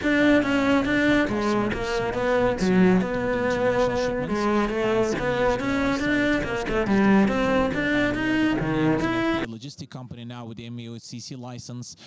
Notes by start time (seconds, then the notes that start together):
0.03 D4
0.42 C#4
0.85 D4
1.28 G#3
1.73 A#3
2.13 B3
2.60 F#3
3.01 B3
4.28 G#3
4.69 A3
5.18 B3
5.59 C#4
5.99 D4
6.43 A#3
6.68 A3
6.86 G3
7.28 C4
7.74 D4
8.14 D#4
8.59 D#3
9.00 E4